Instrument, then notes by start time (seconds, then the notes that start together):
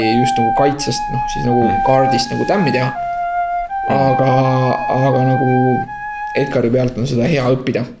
flute
0.00 G5
0.76 G#5
1.48 G5
2.22 G#5
2.94 F5
3.68 G5
4.41 G#5
5.12 G5
5.86 G#5